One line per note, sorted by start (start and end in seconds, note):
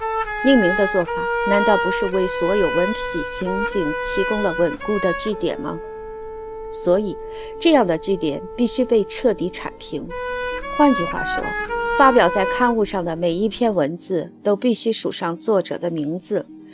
0.00 0.25 A4
0.25 1.05 G#4
1.06 2.11 A#4
2.11 3.44 B4
3.45 3.70 A#4
3.70 4.76 B4
4.80 5.31 C#5
5.31 10.09 A4
10.09 10.61 B4
10.61 11.14 C#5
11.15 11.41 F#4
11.41 11.68 G#4
11.68 12.21 A#4
12.21 12.74 B4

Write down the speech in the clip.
匿名的做法，难道不是为所有文痞行径提供了稳固的据点吗？所以，这样的据点必须被彻底铲平。换句话说，发表在刊物上的每一篇文字都必须署上作者的名字。